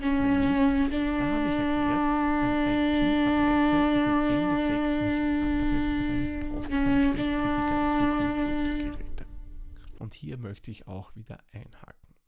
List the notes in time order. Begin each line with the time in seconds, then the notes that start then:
0.00 C#4
0.90 D4
6.70 C#4
7.16 D4